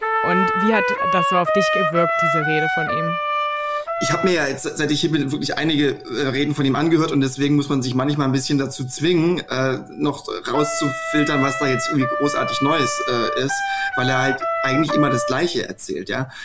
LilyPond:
\new Staff \with { instrumentName = "trumpet" } { \time 4/4 \tempo 4 = 125 a'4. b'8 cis''4 dis''4 | e''4 fis''4 d''2 | e''4 fis''2.~ | fis''1~ |
fis''1~ | fis''2 e''2~ | e''4 d''2. | g''4 fis''4 e''4 d''4 | }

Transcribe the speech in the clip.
und wie hat das so auf dich gewirkt, diese Rede von ihm? Ich habe mir ja jetzt, seit ich hier bin, wirklich einige äh, Reden von ihm angehört und deswegen muss man sich manchmal ein bisschen dazu zwingen, äh, noch rauszufiltern, was da jetzt irgendwie großartig Neues äh, ist, weil er halt eigentlich immer das Gleiche erzählt, ja.